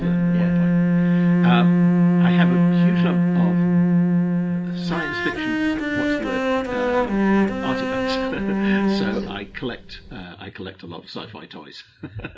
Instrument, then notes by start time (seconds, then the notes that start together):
cello
0.00 F3
4.95 F4
5.35 D#4
5.79 D4
6.23 C4
6.65 B3
7.08 G3
7.48 C4
8.36 G3